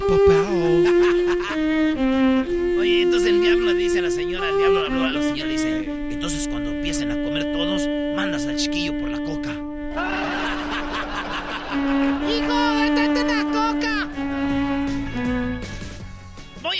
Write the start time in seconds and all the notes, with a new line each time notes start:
0.00 G4
0.47 F4
1.49 D#4
1.95 C4
2.45 F4
4.37 G4
4.87 C4
5.13 D4
5.37 D#4
5.84 D4
11.70 C#4
12.19 D4
14.13 C#4
15.13 B3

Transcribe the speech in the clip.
pa, pao. Oye, entonces el diablo le dice a la señora, el diablo le habló a la señora, le dice, entonces cuando empiecen a comer todos, mandas al chiquillo por la coca. ¡Hijo, detente una coca! Voy